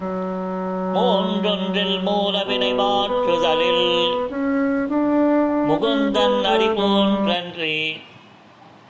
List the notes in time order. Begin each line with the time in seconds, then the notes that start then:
0.00 F#3
2.44 B2
3.06 B3
4.29 C#4
4.88 D4
5.80 C#4
6.13 B3
6.45 A3
6.76 G3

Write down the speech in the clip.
மூன்றொன்றில் மூலவினை மாற்றுதலில் முகுந்தன் அடிபோன்றன்றி